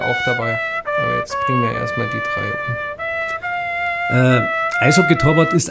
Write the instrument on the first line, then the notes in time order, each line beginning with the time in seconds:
trumpet
0.00 F#5
0.41 E5
0.85 D5
1.30 C#5
1.72 D5
2.98 E5
3.42 F5
4.29 E5
4.72 F5
5.15 E5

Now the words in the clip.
auch dabei, aber jetzt bringen wir erstmal die drei um. Äh, Eishockey-Torwart ist